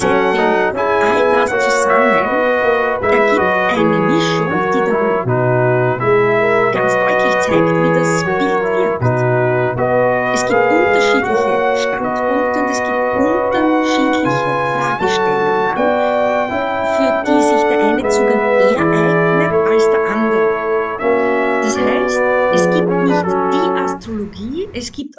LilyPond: <<
  \new Staff \with { instrumentName = "trumpet" } { \time 4/4 \tempo 4 = 80 fis''4 gis''4 fis''8 e''8 dis''4 | e''8 dis''8 cis''2 b'4 | e''4 dis''4 cis''2 | b'4 dis''4 f''4 fis''4 |
dis''2 fis''4 gis''4 | a''4 g''2 fis''4 | e''4 d''4 cis''2 | e''4 d''4. cis''16 b'16 a'4 | }
  \new Staff \with { instrumentName = "horn" } { \time 4/4 a'4 gis'4 cis''4 b'4~ | b'2 ais'4 fis'4 | gis'8 ais'8 b'2 ais'4 | fis'4 b'2 cis''4 |
b'1 | a'4 d''4 e''4 a'4 | b'4 gis'4 a'2 | fis'2 gis'4 fis'4 | }
  \new Staff \with { instrumentName = "trombone" } { \time 4/4 cis'8 dis'8 e'4 fis'2 | e'8 fis'8 gis'4 fis'8 e'8 dis'4 | e'4 fis'4 gis'4 fis'8 e'8 | dis'4 fis'4 gis'4 fis'4~ |
fis'2. f'4 | fis'2 e'4 d'4 | b4 e'2. | cis'4. b4 cis'16 d'16 cis'4 | }
  \new Staff \with { instrumentName = "tuba" } { \time 4/4 fis4 cis'8 b8 ais4 b8 ais8 | gis8 fis8 e4 fis4 b,4 | gis4 fis4 e4 fis4 | b,4 b4 ais8 gis8 ais4 |
b4. cis'8 dis'4 cis4 | fis4 b4 cis'4 d'4 | gis4 e4 a2 | ais4 b4 f4 fis4 | }
>>